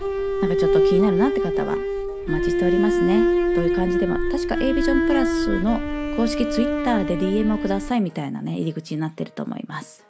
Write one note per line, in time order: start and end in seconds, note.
0.00 2.26 G4
2.26 4.52 F4
4.52 5.65 E4
5.65 7.91 D4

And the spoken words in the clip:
なんかちょっと気になるなって方はお待ちしておりますね。どういう感じでも確か A ビジョンプラスの公式 Twitter で DM をくださいみたいなね入り口になってると思います。